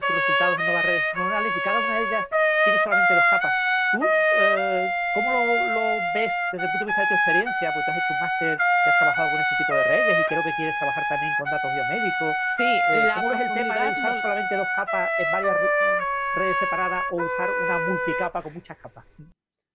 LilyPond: \new Staff \with { instrumentName = "trumpet" } { \time 4/4 \tempo 4 = 105 cis''4 dis''4 cis''2 | dis''4 f''4 fis''4 dis''4 | f''2.~ f''8 fis''8 | gis''4 fis''2 f''4 |
fis''4 dis''4 gis''2 | fis''2 f''4 fis''4~ | fis''2 e''4 d''4 | cis''2 b'2 | }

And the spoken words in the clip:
sus resultados en nuevas redes neuronales y cada una de ellas tiene solamente dos capas. ¿Tú eh, cómo lo, lo, ves desde el punto de vista de tu experiencia? Porque tú has hecho un máster y has trabajado con este tipo de redes y creo que quieres trabajar también con datos biomédicos. Sí, eh, ¿Cómo ves el tema de usar solamente dos capas en varias redes separadas o usar una multicapa con muchas capas?